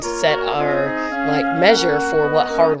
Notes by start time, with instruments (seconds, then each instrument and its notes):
0.00 bassoon A#3, clarinet F4, oboe A#4, flute C#5
0.24 clarinet F#4
0.54 bassoon C4, clarinet F4, oboe G#4, flute D#5
0.82 clarinet D#4
1.10 bassoon C#4, clarinet C#4, flute F5
1.65 bassoon A#3, oboe F#4, flute F#5
2.19 bassoon B3, clarinet B3, flute D#5
2.47 bassoon A#3, clarinet C#4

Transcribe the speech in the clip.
set our like measure for what hard